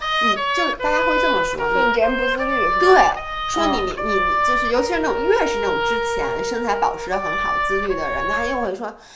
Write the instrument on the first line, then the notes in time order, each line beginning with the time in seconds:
oboe
0.00 D#5
0.36 C#5
0.79 B4
1.58 A#4
2.01 C5
2.38 D5
3.15 D#5
3.96 D5
4.73 A#4
7.11 D5
7.88 C#5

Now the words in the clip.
嗯，就是大家会这么说，说你这人不自律是吧？对。说你你你你就是，尤其是那种越是那种之前身材保持的很好、自律的人，大家又会说，